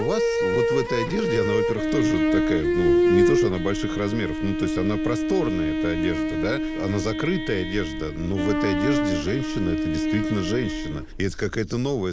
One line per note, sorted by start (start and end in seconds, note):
0.00 0.86 A#4
0.86 1.08 B4
1.11 1.75 A#4
1.75 2.62 D#4
2.62 3.51 F4
3.53 8.35 D#4
8.35 9.23 D4
9.25 11.02 D#4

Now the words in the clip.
вас вот в этой одежде, она, во-первых, тоже такая, ну, не то, что она больших размеров, ну, то есть она просторная, эта одежда, да, она закрытая одежда, но в этой одежде женщина, это действительно женщина. И это какая-то новая